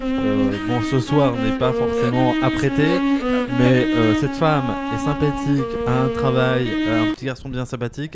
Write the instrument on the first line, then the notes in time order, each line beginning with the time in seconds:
viola
0.00 C4
0.52 D#4
1.06 C#4
1.34 C4
1.60 A#3
2.12 D#4
2.67 C#4
3.20 B3
3.48 C#4
3.73 D#4
4.23 C#4
5.57 A#3
6.65 D#4